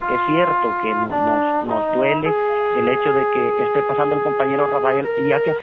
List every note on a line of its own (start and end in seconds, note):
0.00 1.10 F4
1.10 1.66 D4
1.69 2.24 D#4
2.24 5.03 G#4
5.03 5.59 A#4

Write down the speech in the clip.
es cierto que nos, nos duele el hecho de que esté pasando el compañero Rafael, ya que ha